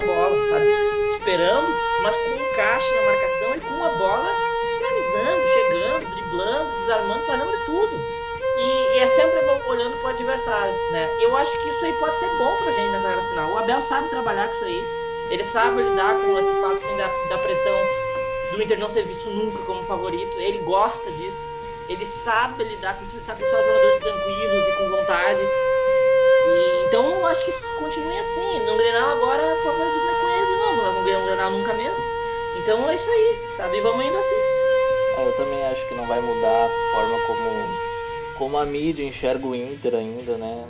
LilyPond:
\new Staff \with { instrumentName = "violin" } { \time 4/4 \tempo 4 = 50 gis'4 ais'4 c''4 ais'4 | c''4 ais'2 c''4 | ais'1~ | ais'4 g'4 c''4. ais'8~ |
ais'2.~ ais'8 c''8 | d''4 c''2 ais'4~ | ais'1 | c''2 ais'2 | }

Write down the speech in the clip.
bola, sabe? Esperando, mas com encaixe na marcação e com a bola finalizando, chegando, driblando, desarmando, fazendo de tudo. E, e é sempre olhando para o adversário, né? Eu acho que isso aí pode ser bom pra gente nessa final. O Abel sabe trabalhar com isso aí. Ele sabe lidar com esse fato assim, da, da pressão do Inter não ser visto nunca como favorito. Ele gosta disso. Ele sabe lidar com isso, ele sabe deixar os jogadores tranquilos e com vontade. E, então eu acho que continue assim. No Grenal agora o favoritismo é com eles de novo. Nós não ganhamos Grenal nunca mesmo. Então é isso aí, sabe? E vamos indo assim. É, eu também acho que não vai mudar a forma como, como a mídia enxerga o Inter ainda, né?